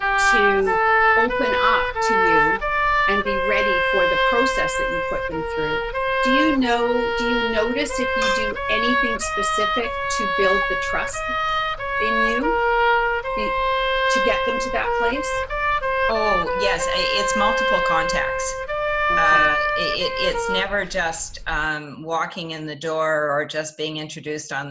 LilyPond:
\new Staff \with { instrumentName = "oboe" } { \time 4/4 \tempo 4 = 93 g'4 a'4 b'4 a'4 | d''4 c''2.~ | c''16 ais'4 c''4 ais'4.~ ais'16~ | ais'16 c''4 cis''4 dis''4 cis''8.~ |
cis''4~ cis''16 dis''4 cis''4 ais'8.~ | ais'8 c''2~ c''8 ais'8 c''8 | d''8 c''8 d''8 b'8 c''2~ | c''4 d''2 c''8 ais'8 | }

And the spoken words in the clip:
to open up to you and be ready for the process that you put them through do you know do you notice if you do anything specific to build the trust in you be, to get them to that place oh yes it's multiple contacts Okay. Uh, it, it's never just um, walking in the door or just being introduced on